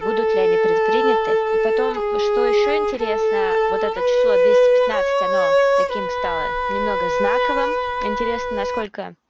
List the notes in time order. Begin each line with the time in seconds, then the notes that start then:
0.00 A4
1.95 G#4
2.99 A4
3.95 B4
4.91 C#5
5.89 B4